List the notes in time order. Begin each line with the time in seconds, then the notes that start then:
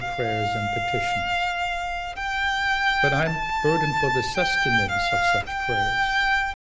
0.00 F5
2.15 G5
3.25 A5
4.34 G5
4.88 F5
5.46 G5